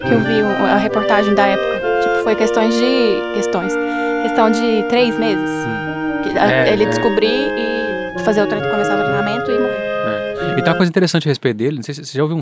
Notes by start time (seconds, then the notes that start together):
0.00 C3 D#4 C5 G5
0.23 D4 D5
0.42 C4 D#5
0.87 B3 G4 D5
1.34 C4 C5 D#5
1.56 A#3
1.81 A3 F4 F5
2.23 A#3 A#4 D5
3.59 D4 F5
4.97 D#3 D#4 G5
5.86 D#4
6.08 D4
6.32 C4 C5
6.53 A#3 G#5
6.77 G#3 C#5 A#5
7.01 G3
7.21 G#3 C5 G#5
7.87 F#3
8.12 F3 F4 C#5
8.32 D#3 F#4
8.58 C#3 G#4 F5
8.80 D#3
9.06 C#3
9.45 G#3 C5 D#5
10.36 F3 C#5 F5
10.60 C5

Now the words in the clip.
que eu Hum. vi o- a reportagem da época. Tipo, foi questões de, questões, questão de três meses. Hum. Que, É, ele é. descobrir e fazer o começar o tratamento e morrer. E tem uma coisa interessante a respeito dele, não sei se você já ouviu um